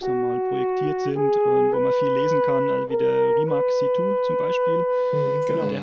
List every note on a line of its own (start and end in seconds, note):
0.01 1.15 F#4
1.15 1.73 G#4
1.73 2.88 B4
2.90 3.47 A#4
3.47 5.77 B4